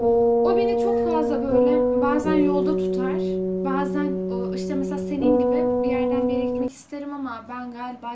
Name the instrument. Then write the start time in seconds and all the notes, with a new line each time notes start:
tuba
0.00 A#3
1.50 B3
2.24 F#3
5.21 B3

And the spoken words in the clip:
O beni çok fazla böyle bazen yolda tutar. Bazen o işte mesela senin gibi bir yerden bir yere gitmek isterim ama ben galiba